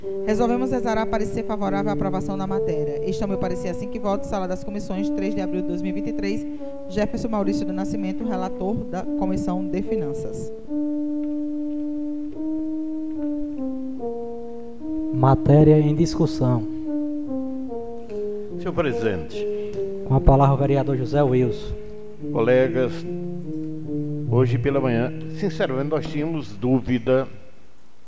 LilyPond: \new Staff \with { instrumentName = "tuba" } { \time 4/4 \tempo 4 = 73 g2 d4 a4 | b4 cis'4 d'2 | cis'4 d'4 b4 d'4 | a4 d'2 dis'4 |
d'8 c'8 ais4 dis'2~ | dis'8 d'8 c'8 ais8 gis8 f8 ais8 gis8 | g8 f8 dis4 gis4 d8 e8 | f8 dis8 d8 ais,8 dis2 | }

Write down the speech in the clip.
Resolvemos exarar parecer favorável à aprovação da matéria. Este é o meu parecer assim que voto. Sala das Comissões, 3 de abril de 2023. Jefferson Maurício do Nascimento, relator da Comissão de Finanças. Matéria em discussão. Senhor presidente. Com a palavra o vereador José Wilson. Colegas, hoje pela manhã, sinceramente, nós tínhamos dúvida